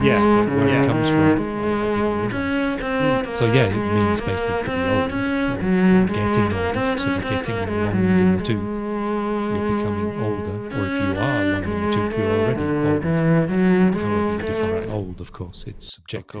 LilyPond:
\new Staff \with { instrumentName = "cello" } { \time 4/4 \tempo 4 = 129 gis4 cis4 dis4 gis4~ | gis4 cis'4 c'4 ais4 | gis4 ais4 c'4 cis'4 | fis4 gis4 ais8 c'8 cis'8 c'8 |
ais8 gis8 fis4 gis2~ | gis2. cis'4 | d'4 gis4 a4 d4 | e4 fis4 gis4 a4 | }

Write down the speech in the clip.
yeah, but where yeah. it comes from, I, I didn't realize. Mm. So yeah, it means basically to be old or or Mm. getting old. So if you're getting long in the tooth, you're Mm. becoming older. Or if you are long in the tooth, you're already old. Hmm, However you define right. old, of course, it's subjective.